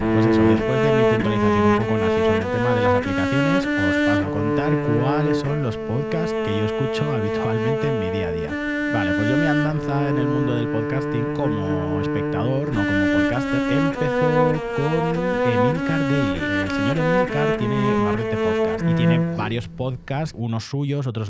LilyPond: \new Staff \with { instrumentName = "cello" } { \time 4/4 \tempo 4 = 99 a,4 a4 gis4 a4 | b4 cis'4 d'4 d4~ | d4 a2.~ | a2 d'2 |
d1~ | d4 d'4 cis'4 b4 | ais4 b4 cis'4 d'8 cis'8 | b8 a8 gis4 a4 e4 | }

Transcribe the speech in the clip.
Pues eso, después de mi puntualización un poco nazi sobre el tema de las aplicaciones, os paso a contar cuáles son los podcasts que yo escucho habitualmente en mi día a día. Vale, pues yo mi andanza en el mundo del podcasting como espectador, no como podcaster, empezó con Emilcar Daily. El señor Emilcar tiene una red de podcast y tiene varios podcasts, unos suyos, otros